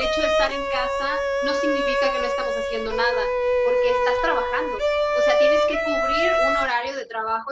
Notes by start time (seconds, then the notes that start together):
0.00 D#5
0.50 C#5
2.90 B4
4.79 D5
5.72 E5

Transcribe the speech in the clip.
hecho de estar en casa no significa que no estamos haciendo nada, porque estás trabajando. O sea, tienes que cubrir un horario de trabajo.